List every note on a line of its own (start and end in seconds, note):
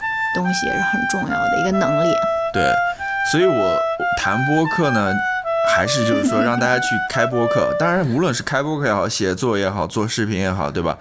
0.00 0.42 A5
0.43 1.26 G5
1.28 1.70 F5
1.71 2.52 E5
2.52 2.94 F5
2.98 3.39 G5
3.39 3.98 E5
3.98 4.18 F5
4.21 4.62 G5
4.63 4.81 A5
4.81 5.02 G5
5.04 5.43 F#5
5.43 5.84 E5
5.84 6.25 D5
6.26 6.47 E5
6.50 6.58 F#5
6.58 6.68 G5
6.68 7.10 F#5
7.11 7.30 E5
7.30 7.93 D5